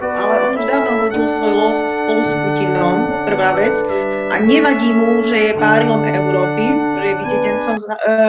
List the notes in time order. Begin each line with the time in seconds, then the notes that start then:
0.00 B3 F#4 B4 D5
0.54 C#4 E4 A4 E5
1.10 D4 F#5
2.25 D3
2.77 D4
3.07 C#4
3.29 B3
3.35 B4
3.61 A3
3.88 G3 E5
4.43 A3 C#4 A4
5.55 D3 D4 F#5
6.66 D4
6.93 C#4
7.22 B3 B4 G#5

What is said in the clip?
ale on už dávno hodil svoj los spolu s Putinom, prvá vec, a nevadí mu, že je párilom Európy, že je videdencom, e,